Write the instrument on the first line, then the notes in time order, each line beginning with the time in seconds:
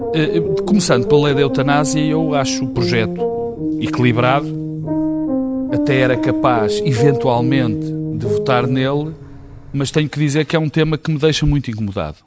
tuba
0.00 A#3
0.22 G#3
0.44 G3
0.65 F3
0.86 G3
1.05 A3
1.29 A#3
1.48 C4
2.75 F3
3.17 A#3
3.56 D#3
4.86 D#4
5.27 C4
5.69 D4
6.12 D#4
6.54 G#3
6.96 A#3
7.35 D#3
8.23 G#3
8.60 C#3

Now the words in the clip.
Começando pela lei da eutanásia, eu acho o projeto equilibrado, até era capaz, eventualmente, de votar nele, mas tenho que dizer que é um tema que me deixa muito incomodado.